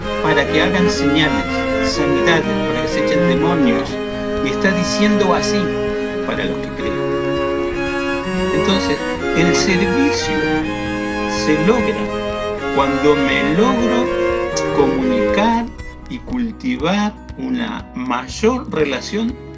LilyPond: <<
  \new Staff \with { instrumentName = "violin" } { \time 4/4 \tempo 4 = 124 dis''2 f''2 | cis''4 dis''4 c''4 cis''4 | dis''1~ | dis''2 cis''2 |
gis''4 ais''2 f''4 | gis''4 g''4 gis''2~ | gis''4 dis''4 f''2 | dis''4 cis''2 c''4 | }
  \new Staff \with { instrumentName = "violin" } { \time 4/4 c''8 ais'8 gis'4. ais'8 c''4 | ais'2~ ais'8 gis'4 g'8 | gis'1~ | gis'1 |
cis''2. gis'4 | ais'2 c''2~ | c''2 cis''2~ | cis''8 c''4. ais'4 gis'4 | }
  \new Staff \with { instrumentName = "viola" } { \time 4/4 gis'4 dis'8 c'8 cis'4 c'4 | f'4 dis'2 cis'4 | c'1~ | c'2 f'2~ |
f'4 fis'4 cis'8 dis'8 f'4~ | f'4 dis'2.~ | dis'4 gis'2 ais'4~ | ais'8 f'4. g'4 dis'4 | }
  \new Staff \with { instrumentName = "cello" } { \time 4/4 gis8 ais8 c'8 gis8 cis'8 c'8 ais8 a8 | ais8 gis8 g8 dis8 gis8 f8 ais4 | gis1~ | gis2 cis2 |
cis'4 fis8 gis8 ais8 b8 cis'4 | ais4 dis'8 dis8 gis2~ | gis2 cis'8 c'8 ais8 gis8 | g8 a8 ais4 dis4 gis4 | }
>>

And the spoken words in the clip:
para que hagan señales, sanidades, para que se echen demonios, y está diciendo así para los que creen. Entonces, el servicio se logra cuando me logro comunicar y cultivar una mayor relación